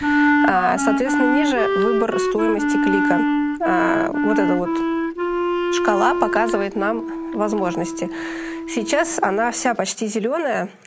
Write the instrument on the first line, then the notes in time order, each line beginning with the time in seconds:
clarinet
0.01 D4
0.52 B3
0.75 C#4
1.04 D4
1.54 G4
2.08 F#4
2.34 E4
2.56 D4
3.59 E4
4.10 D4
4.61 E4
5.15 F4
6.68 E4